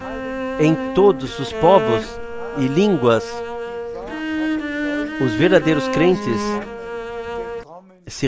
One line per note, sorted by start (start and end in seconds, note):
0.00 1.25 C4
1.27 1.51 A#3
1.51 2.02 A3
2.04 4.07 A#3
4.10 4.59 D#4
4.59 5.07 D4
5.07 5.57 D#4
5.60 6.11 C4
6.11 6.62 G#3
6.62 7.63 A#3